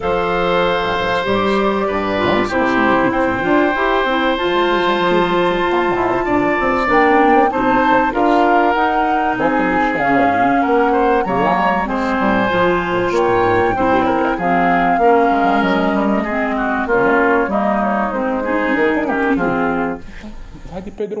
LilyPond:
<<
  \new Staff \with { instrumentName = "flute" } { \time 4/4 \tempo 4 = 96 f''2 d''2 | c''4 g''2 a''4~ | a''2. g''4 | a''4 f''4 fis''4 gis''4 |
f''4 fis''4 ais''4 gis''4~ | gis''4 g''2 f''4~ | f''4 dis''2 cis''4 | dis''8 cis''8 c''4 ais'4 gis'4 | }
  \new Staff \with { instrumentName = "oboe" } { \time 4/4 c''2. b'4 | g'4 c''2.~ | c''2 d''2 | c''4 ais'2 gis'4~ |
gis'4 ais'8 c''8 cis''4 c''4~ | c''4 cis''4 c''8 ais'8 gis'4 | ais'2 gis'8 fis'8 f'4 | dis'4. gis'4 g'8 f'4 | }
  \new Staff \with { instrumentName = "clarinet" } { \time 4/4 a'2 g'4. f'8 | e'4. f'8 g'8 e'8 f'4~ | f'2. d'4 | dis'4 f'4 dis'2 |
cis'2 ais4 c'4 | f'2 e'4 c'4 | cis'2 c'4 cis'4 | ais4 c'8 dis'4 cis'8 c'4 | }
  \new Staff \with { instrumentName = "bassoon" } { \time 4/4 f2 g4 g,4 | c4 c'8 d'8 e'8 c'8 f'4 | f4 f'8 e'8 d'8 c'8 ais4 | c'4 d'4 dis'4 c'4 |
cis'4 ais4 fis4 gis8 g8 | f4 ais4 c'4 f4 | ais8 gis8 fis8 g8 gis4 ais4 | g4 gis4 dis4 f4 | }
>>